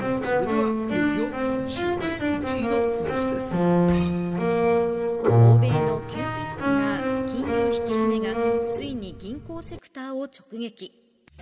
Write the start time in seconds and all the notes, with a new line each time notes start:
0.00 C4
0.24 B3
0.46 A3
0.89 D4
1.32 C4
1.75 F4
2.00 E4
2.19 D4
2.42 C4
2.62 A#3
3.08 C4
3.51 F3
4.38 A#3
5.28 A#2
5.70 D#3
6.14 D#4
6.60 C#4
6.97 C4
7.47 A#3
7.90 A3
8.32 A#3